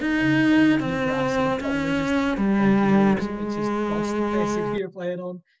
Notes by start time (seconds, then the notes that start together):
0.00 D#4
0.79 C4
1.60 C#4
2.37 G3
3.19 G#3